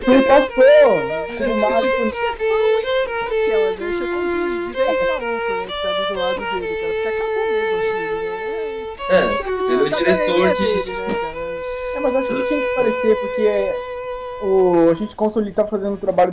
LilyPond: \new Staff \with { instrumentName = "violin" } { \time 4/4 \tempo 4 = 127 c''4 ais'2 c''4~ | c''8 ais'8 a'4 c''8 ais'8 a'4 | f'2 c''4 ais'4 | d''4 c''8 ais'8 a'2~ |
a'2. cis''4 | fis'4 b'2 ais'4 | b'1~ | b'1 | }